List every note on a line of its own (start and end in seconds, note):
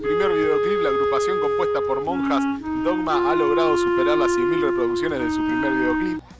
0.00 2.06 G#4
2.06 2.58 C#4
2.59 3.09 D#4
3.09 5.14 F4
5.14 6.18 D#4